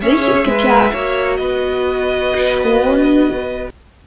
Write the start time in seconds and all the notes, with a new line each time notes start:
0.01 C#4 G#4 C#5 E5
0.45 G#3 B4
0.91 A#3 F#4 C#5
1.36 B3 B4 D#5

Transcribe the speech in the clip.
sich, es gibt ja schon